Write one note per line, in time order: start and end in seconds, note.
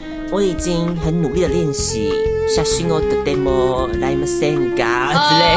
0.00 0.94 D#4
0.96 1.88 G#4
1.88 2.81 A4
2.81 3.26 G#4
3.26 3.73 F#4
3.76 5.17 F4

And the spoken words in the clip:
我已经很努力的练习写真をとてもらいませんか之类。